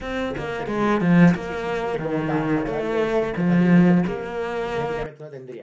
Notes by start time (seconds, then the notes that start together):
0.01 C4
0.37 A#3
0.67 G#3
1.01 F3
1.34 A#3
1.99 D#3
2.66 A3
3.36 F3
4.06 A#3